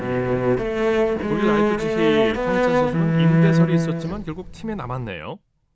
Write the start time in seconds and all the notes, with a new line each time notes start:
0.00 B2
0.57 A3
1.22 G#3
1.79 A3
2.35 B3
2.93 E3